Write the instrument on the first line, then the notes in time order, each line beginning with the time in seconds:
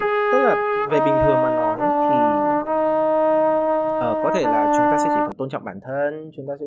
trombone
0.00 G#4
0.89 D#4
1.78 D4
2.65 D#4
4.41 D4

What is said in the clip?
Tức là về bình thường mà nói thì Ờ, có thể là chúng ta sẽ chỉ cần tôn trọng bản thân chúng ta